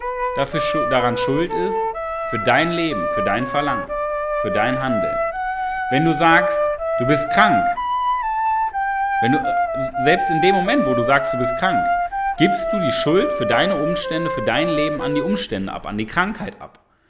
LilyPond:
\new Staff \with { instrumentName = "flute" } { \time 4/4 \tempo 4 = 124 b'4 d''4 b'4 a'4 | e''2 d''4 cis''4 | d''2 e''4 fis''4~ | fis''4 d''4 e''4 f''4 |
b''4 a''4 g''4. f''8 | e''8 f''8 g''4 d''4 e''4 | f''4 g''8 f''8 e''4 d''4~ | d''4 c''4 d''4 b'4 | }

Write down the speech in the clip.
dafür, daran schuld ist, für dein Leben, für dein Verlangen, für dein Handeln. Wenn du sagst, du bist krank, wenn du, selbst in dem Moment, wo du sagst, du bist krank, gibst du die Schuld für deine Umstände, für dein Leben an die Umstände ab, an die Krankheit ab.